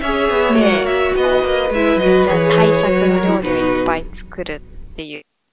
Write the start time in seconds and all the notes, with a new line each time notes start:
0.00 C#4 G#4 C#5 E5
0.29 B3
0.55 A#3 F#4 F#5
0.85 E5
1.15 B3 B4 D#5
1.43 A#3
1.70 G#3 E4 E5
1.96 F#3 F#4 D#5
2.28 E3 G#4 C#5
2.83 F#3 F#4
3.11 A#4
3.27 E4
3.40 B2 D#4 F#4 B4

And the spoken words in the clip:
して、うん結構めっちゃ大作の料理をいっぱい作るっていう